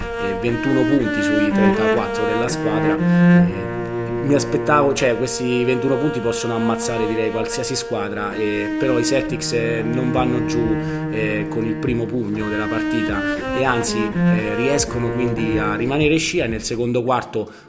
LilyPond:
\new Staff \with { instrumentName = "cello" } { \time 4/4 \tempo 4 = 121 ais4 dis'4 d'4 g8 a8 | ais4 dis4 f4 ais,4~ | ais,2 ais2~ | ais1~ |
ais8. dis'2 dis4~ dis16~ | dis1~ | dis4 dis'4. d'8 c'8 ais8 | gis8 f8 ais4 ais,4 dis4 | }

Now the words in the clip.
21 punti sui 34 della squadra. Eh, mi aspettavo, cioè questi 21 punti possono ammazzare direi qualsiasi squadra, eh, però i Celtics eh, non vanno giù con il primo pugno della partita e anzi riescono quindi a rimanere scia nel secondo quarto